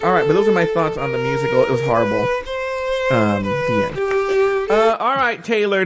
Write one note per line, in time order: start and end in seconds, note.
0.00 0.97 A4
0.97 1.94 A#4
1.94 2.43 B4
2.45 3.42 C5
3.42 3.91 B4
3.94 4.67 G4
4.67 4.92 A4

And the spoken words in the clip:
All right, but those are my thoughts on the musical. It was horrible. Um, the end. Uh, all right, Taylor.